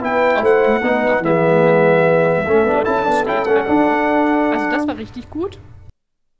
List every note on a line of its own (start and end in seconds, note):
0.00 0.41 B3
0.00 0.81 E4
0.00 0.41 B4
0.00 0.44 G5
0.41 0.82 A3
0.41 0.82 C5
0.41 1.24 F#5
0.82 1.19 B3
0.82 1.23 D#4
0.82 1.24 B4
1.19 2.41 E3
1.19 2.45 B3
1.19 2.43 G#4
1.19 2.84 E5
2.43 2.63 A3
2.43 2.66 C#4
2.43 4.86 A4
2.63 2.83 B3
2.63 2.84 D4
2.84 3.07 C#4
2.84 3.03 E4
2.84 3.25 A5
3.03 3.26 B3
3.03 3.24 D4
3.25 3.46 C#4
3.25 3.45 E4
3.25 3.45 G5
3.45 3.67 A3
3.45 3.67 C#4
3.45 4.87 F#5
3.67 4.88 D4
3.67 4.90 D4